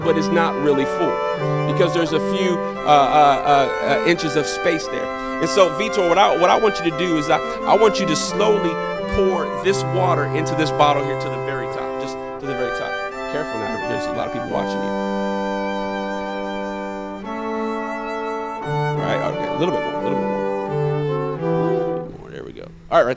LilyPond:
<<
  \new Staff \with { instrumentName = "violin" } { \time 4/4 \tempo 4 = 87 d''1 | e''4 fis''4 g''4 e''4~ | e''8 f''8 g''4 e''4 f''8 e''8 | d''2 c''2~ |
c''2 g''4 a''4~ | a''8 g''2.~ g''8~ | g''4 e''2 fis''8 e''8 | d''4 b'4 a'4 g'4 | }
  \new Staff \with { instrumentName = "saxophone" } { \time 4/4 b'4 a'8 b'8 c''4 b'4 | c''2 d''4 c''4~ | c''4 d''4 c''2~ | c''4 b'4 g'2~ |
g'2 d''4 e''4 | d''4 b'2.~ | b'4 a'2.~ | a'4. g'4 fis'8 e'4 | }
  \new Staff \with { instrumentName = "trombone" } { \time 4/4 g'4 a'4 g'8 fis'8 g'4~ | g'4 a'4 g'2~ | g'2. c'4 | a'4 g'8 f'8 e'2~ |
e'2 g'2 | fis'4 d'2.~ | d'4 cis'2 d'8 cis'8 | d'2~ d'8 c'8 b4 | }
  \new Staff \with { instrumentName = "double bass" } { \time 4/4 g4 fis4 d4 g4 | c'4 b8 a8 b4 c'4~ | c'4 b4 c'8 b16 ais16 a8 g8 | f4 g4 c2~ |
c4 c'4 b4 c'4 | d'4 g2.~ | g4 a2 d4 | fis4 g4 d4 e4 | }
>>